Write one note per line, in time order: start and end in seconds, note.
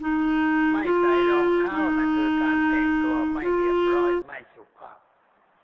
0.00 0.83 D#4
0.83 1.69 F4
1.70 3.41 D#4
3.41 4.22 F4